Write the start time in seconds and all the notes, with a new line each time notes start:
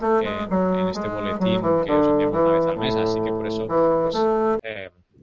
0.00 A3
0.24 G#3
0.50 F#3
0.93 G#3
1.39 F#3
1.61 E3
1.87 D3
2.31 E3
2.74 A2
3.68 E3
4.12 A3